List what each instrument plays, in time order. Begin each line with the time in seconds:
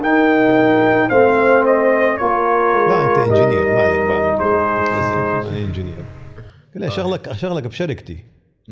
0.00 tuba D#4, trombone D#4, horn A#4, trumpet G5
1.08 tuba A3, trombone C4, horn C5, trumpet F5
1.65 trumpet D#5
2.17 tuba A#3, trombone F4, horn A#4, trumpet C#5
2.73 tuba G#3
3.28 tuba G3, trombone D#4, trumpet D#5
4.38 tuba G#3, horn G#4, trumpet C5